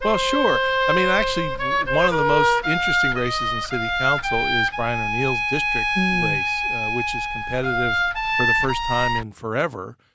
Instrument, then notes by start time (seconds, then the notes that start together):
oboe
0.00 C5
1.58 C#5
1.86 C5
2.11 A#4
2.62 F5
3.15 D#5
3.70 F5
4.22 G5
4.71 G#5
7.63 F5
8.14 A5
8.68 A#5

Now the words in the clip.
Well, sure. I mean, actually, one of the most interesting races in city council is Brian O'Neill's district race, uh, which is competitive for the first time in forever.